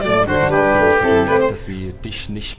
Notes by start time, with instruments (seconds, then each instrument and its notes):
0.00 tuba F#3, horn A3, violin D5, oboe D5
0.25 tuba D3, horn D4, oboe F#4, violin C5
0.48 tuba G3, oboe G4, violin B4
0.79 tuba A3
1.02 tuba C4, horn E4, violin A4
1.27 tuba A3, horn C4, violin B4
1.39 violin C5